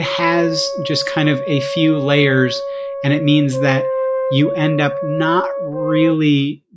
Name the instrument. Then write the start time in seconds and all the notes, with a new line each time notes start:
horn
0.00 C#5
3.51 C5
4.39 C#5
5.72 C5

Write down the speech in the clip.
has just kind of a few layers and it means that you end up not really